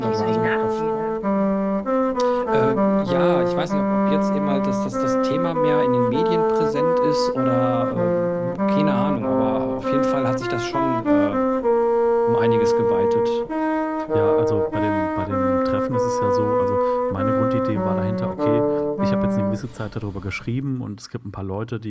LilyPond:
\new Staff \with { instrumentName = "bassoon" } { \time 4/4 \tempo 4 = 98 a2 g4 c'8 b8 | a8 g8 f4 g2 | c'4 b4 a4 b4 | c'4 f4 g4 c4 |
c'4 f'8 e'8 d'8 c'8 ais4~ | ais2 dis'4 dis4 | dis'4 c'4 b2 | c'4 fis4 d4 g4 | }